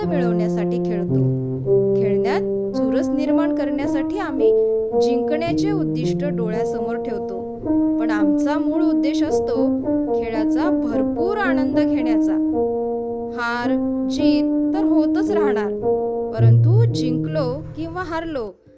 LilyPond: \new Staff \with { instrumentName = "tuba" } { \time 4/4 \tempo 4 = 110 f2 c4 g4~ | g4 c'4 d'4 dis'4 | a4 ais4 dis4 f4 | ais2 dis'4 d'4 |
dis'4 ais8 c'8 d'8 ais8 dis'8 d'8 | c'8 ais8 c'8 d'8 dis'4 ais4~ | ais4 c'4 d'4 dis'4 | gis4 ais4 ais,4 dis4 | }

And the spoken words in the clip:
मिळवण्यासाठी खेळतो. खेळण्यात चुरस निर्माण करण्यासाठी आम्ही जिंकण्याचे उद्दिष्ट डोळ्यासमोर ठेवतो. पण आमचा मूळ उद्देश असतो खेळाचा भरपूर आनंद घेण्याचा. हार जीत तर होतच राहणार. परंतु जिंकलो किंवा हारलो